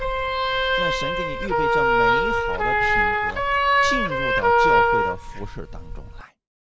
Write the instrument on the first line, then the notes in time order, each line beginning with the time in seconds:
oboe
0.00 C5
1.49 A#4
2.58 G#4
3.35 C#5
4.09 C5
4.41 A#4